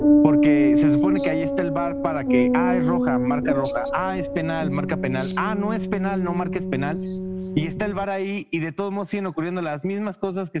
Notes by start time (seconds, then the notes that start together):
0.00 D4
1.14 C#4
2.27 B3
3.46 C#4
4.60 F#3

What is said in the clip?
porque se supone que ahí está el VAR para que, ah, es roja, marca roja, ah, es penal, marca penal, ah, no es penal, no marques penal. Y está el VAR ahí y de todos modos siguen ocurriendo las mismas cosas que